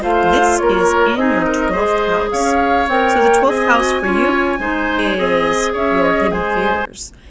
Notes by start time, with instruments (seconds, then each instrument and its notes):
0.00 bassoon A3, clarinet F4, oboe C5, flute F5
0.58 bassoon A#3, oboe A#4, flute C#5
1.15 bassoon C4, clarinet D#4, oboe G#4, flute D#5
1.44 oboe A#4
1.72 bassoon G#3, clarinet G#4, oboe C5
2.31 bassoon C#4, oboe C#5, flute F5
2.87 bassoon C4, clarinet A#4, flute G5
3.17 bassoon A#3
3.43 bassoon C4, clarinet G#4, oboe D#5, flute G#5
3.74 clarinet F#4
4.02 bassoon C#4, clarinet F4, oboe C#5
4.58 bassoon G#3, clarinet D#4, oboe C5
5.15 bassoon C4, clarinet G#4, oboe D#5
5.72 bassoon C#4, oboe C#5, flute E5
6.02 flute D#5
6.30 bassoon G#3, oboe C5, flute G#5